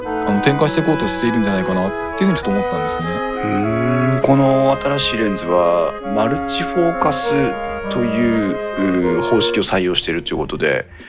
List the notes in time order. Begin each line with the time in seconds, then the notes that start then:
0.00 A3 D#4 B4 F#5
0.33 G#3
0.61 F#3 E4 G#5
1.23 E3
1.51 F#4
1.81 E4 G#4
2.11 A4 C#5
2.27 A#4
2.40 B3 B4 D#5 F#5
2.71 A4
3.02 C4 G#4 G#5
3.34 F#5
3.62 C#4 C#5 E5
4.21 G#3 C5 D#5
5.99 C#4 C#5 F5
6.91 C4
7.22 A#3 A#4
7.50 G#3
7.82 G3 D#5
8.40 G#3 G#4 C5
8.73 F#4
9.00 A#3 F4 A#4 C#5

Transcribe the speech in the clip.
あの展開していこうとしているんじゃないかなっていうふうにちょっと思ったんですね。うーん。この新しいレンズはマルチフォーカスという方式を採用しているということで、